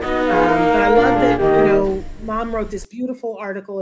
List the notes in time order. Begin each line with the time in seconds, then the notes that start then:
0.00 B3 D#4 F#4 D#5
0.25 G#4 F5
0.47 A#3 A#4
0.96 A#2 D4
1.15 G#4
1.37 D#3 A#3 G4 D#5